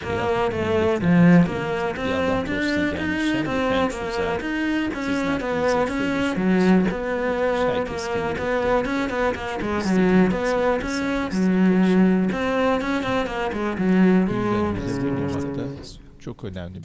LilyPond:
\new Staff \with { instrumentName = "cello" } { \time 4/4 \tempo 4 = 122 ais4 a4 f4 ais4 | c'4 d'4 dis'4 c'4 | ais4 dis'4 cis'4 b4 | cis'4 fis4 b2 |
ais4 b4 cis'8 b8 ais8 gis8 | fis4 b4 cis'4 fis4~ | fis4 c'4 cis'8 c'8 ais8 gis8 | fis4 gis4 cis2 | }